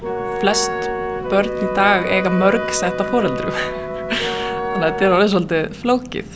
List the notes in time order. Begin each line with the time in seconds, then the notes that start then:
0.00 A#3 F#4 C#5 F#5
1.21 B3 B4 D#5
3.70 E5
4.17 A#3 C#5 F#5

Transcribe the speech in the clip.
flest börn í dag eiga mörg setta fóreldrum. Þannig að þetta er alveg svolítið flókið.